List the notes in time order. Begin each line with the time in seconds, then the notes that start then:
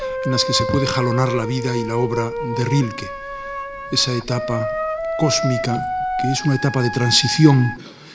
0.00 C5
1.41 A#4
2.81 C#5
4.27 D#5
4.94 E5
5.65 F#5
6.35 G#5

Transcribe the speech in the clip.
en las que se puede jalonar la vida y la obra de Rilke, esa etapa cósmica que es una etapa de transición